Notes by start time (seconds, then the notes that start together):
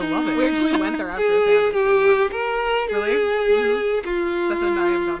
0.00 D#4
1.16 G#4
1.73 G4
2.31 A#4
2.88 G#4
4.04 F4